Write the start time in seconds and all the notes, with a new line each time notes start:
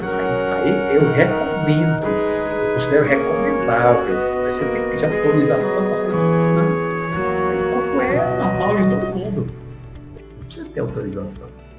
0.00 F#3 C#4 A#4 F#5
1.01 D#3 D#4
2.02 G#3 G#4 B4
3.05 A#3 C#4 C#5
3.56 F#4
4.08 B3 D#5
4.60 A#3
5.07 G#3 G#4
5.60 F#3
6.11 E3 C#5
7.12 F#3 A#3 F#4
8.12 B2 F#3 D#5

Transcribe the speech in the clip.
Aí, aí eu recomendo, eu considero recomendável, mas você tem que pedir autorização para sair do corpo. Não. O corpo é normal de todo mundo. Não precisa ter autorização